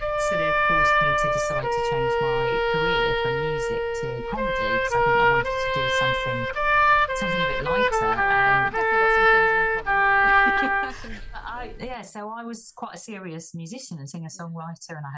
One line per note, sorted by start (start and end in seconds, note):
0.00 1.62 D5
1.62 4.35 A#4
4.36 4.90 C5
4.90 5.44 A#4
5.44 6.53 C5
6.54 7.08 D5
7.08 7.62 C5
7.64 7.91 B4
7.91 8.16 A4
8.16 8.70 G4
8.72 9.81 A4
9.85 10.94 G4